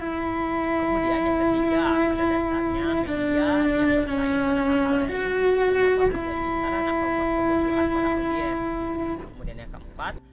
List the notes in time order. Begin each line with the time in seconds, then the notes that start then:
0.00 E4
3.06 D4
4.07 C#4
5.08 F#4
6.11 E4